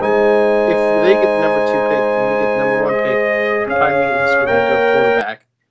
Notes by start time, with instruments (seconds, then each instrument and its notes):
0.00 tuba G#3, trombone D#4, horn C5, trumpet G#5
2.88 trombone G#4, trumpet D#5
3.67 tuba C#4, horn C#5, trumpet F5
4.46 tuba A#3, trombone A#4, trumpet G5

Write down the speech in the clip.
if they get the number two pick and we get the number one pick, pie meetings we're gonna go quarterback.